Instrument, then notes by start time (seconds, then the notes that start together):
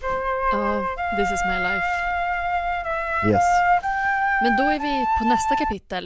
flute
0.02 C5
0.97 F5
2.84 E5
3.32 F5
3.82 G5
4.78 A5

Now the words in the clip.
Ja, this is my life. Yes. Men då är vi på nästa kapitel.